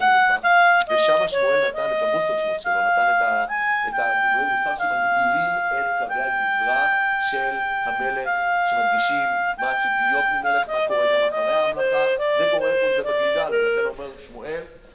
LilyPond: \new Staff \with { instrumentName = "clarinet" } { \time 4/4 \tempo 4 = 138 fis''4 f''4 dis''4 cis''4 | dis''2 f''2 | gis''4 g''2 f''4~ | f''2 g''2~ |
g''2. f''4~ | f''2 g''2 | f''8 dis''8 d''4 dis''4 c''4 | d''4 c''4 d''4 ais'4 | }